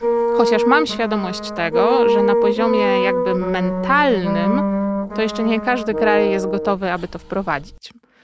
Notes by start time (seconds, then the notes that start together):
0.00 A#3
0.88 G#3
1.71 A#3
2.55 B3
3.38 F#3
4.22 G3
5.08 G#3
5.90 D#3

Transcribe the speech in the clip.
chociaż mam świadomość tego, że na poziomie jakby mentalnym to jeszcze nie każdy kraj jest gotowy, aby to wprowadzić.